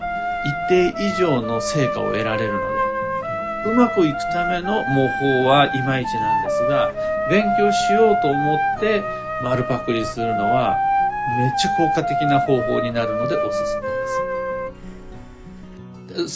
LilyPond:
\new Staff \with { instrumentName = "flute" } { \time 4/4 \tempo 4 = 130 f''2 e''4 d''4~ | d''4 c''2 e''4~ | e''4 f''4 g''2~ | g''4 a''4 d''4 dis''4 |
f''2 g''4 dis''4~ | dis''2 f''4 g''4 | gis''4 g''4 f''4 dis''4 | d''2 c''2 | }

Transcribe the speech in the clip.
一定以上の成果を得られるので、うまくいくための模倣はいまいちなんですが、勉強しようと思って丸パクリするのはめっちゃ効果的な方法になるのでおすすめです。